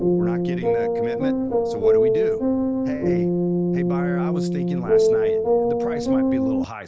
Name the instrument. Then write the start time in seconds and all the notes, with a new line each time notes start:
tuba
0.00 F3
0.62 A#3
1.19 C4
1.51 A#3
1.80 A3
2.39 C4
3.01 F3
4.87 A3
5.44 A#3
6.05 C4